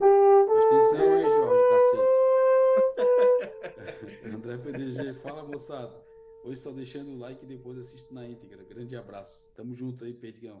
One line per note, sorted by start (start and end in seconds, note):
0.00 0.47 G4
0.47 0.96 A4
0.98 1.22 G4
1.22 1.46 A4
1.46 1.95 B4
1.95 2.94 C5
2.97 3.43 B4
3.43 9.56 A4